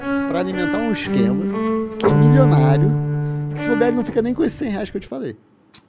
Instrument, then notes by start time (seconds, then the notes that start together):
double bass
0.00 C#4
0.53 D4
1.05 G3
1.53 A3
2.06 D3
3.57 D4